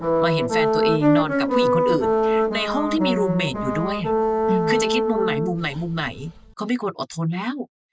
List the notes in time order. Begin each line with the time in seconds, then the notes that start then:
0.00 E3
0.48 A3
0.99 D4
1.28 C#4
1.48 B3
1.99 A3
2.49 G#3
2.98 F#3
3.53 G#3
4.02 A3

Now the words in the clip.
มาเห็นแฟนตัวเองนอนกับผู้หญิงคนอื่นในห้องที่มีรูมเมทอยู่ด้วยอะคือจะคิดมุมไหนมุมไหนมุมไหนก็ไม่ควรอดทนแล้ว